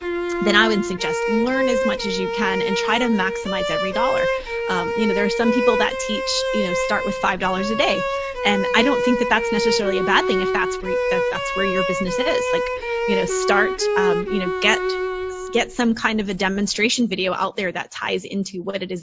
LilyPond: \new Staff \with { instrumentName = "violin" } { \time 4/4 \tempo 4 = 122 f'2 ais'4 c''4 | ais'2. d''4 | c''4 ais'2 b'4 | c''2. cis''4~ |
cis''4 b'2 ais'4 | fis'2 b'4 cis''4~ | cis''8 b'4. ais'4 fis'4 | gis'4 fis'2. | }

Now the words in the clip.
then I would suggest learn as much as you can and try to maximize every dollar. Um, you know, there are some people that teach, you know, start with five dollars a day, and I don't think that that's necessarily a bad thing if that's where that that's where your business is. Like, you know, start, um, you know, get get some kind of a demonstration video out there that ties into what it is